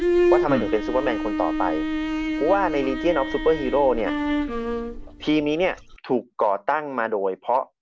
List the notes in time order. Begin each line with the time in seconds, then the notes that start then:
0.00 F4
0.48 D#4
4.04 D4
4.48 A#3